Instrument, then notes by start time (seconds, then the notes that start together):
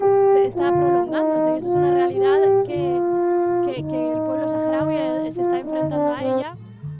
horn
0.00 G4
0.55 F4
1.07 D#4
1.60 F4
2.13 G4
2.68 F4
3.75 D#4
5.35 F4
5.64 D#4
5.90 D4
6.18 C4